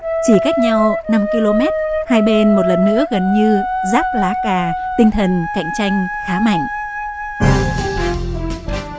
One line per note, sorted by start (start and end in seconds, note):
0.00 1.02 E5
1.03 2.04 D#5
2.05 3.06 E5
3.06 5.09 F#5
5.11 8.14 G#5